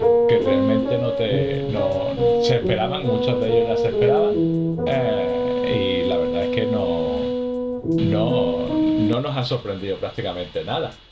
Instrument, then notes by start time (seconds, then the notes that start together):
tuba
0.00 A#3
0.44 C4
0.84 C#4
1.31 C#3
1.74 C#4
2.17 A#3
2.62 F#3
3.04 B3
3.48 A#3
3.92 G#3
4.33 E3
4.77 B3
7.84 E3
8.27 B3
8.68 D#4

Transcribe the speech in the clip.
que realmente no te no se esperaban, muchos de ellos ya se esperaban. eh, y la verdad es que no, no, no nos ha sorprendido prácticamente nada.